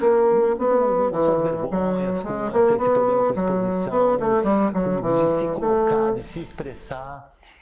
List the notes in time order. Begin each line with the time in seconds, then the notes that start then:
0.00 A#3
0.58 B3
1.11 E3
1.70 F#3
2.23 G#3
2.52 A#3
2.78 B3
3.35 F#3
3.89 B3
4.19 A3
4.43 G3
4.73 F#3
5.01 E3
5.60 A3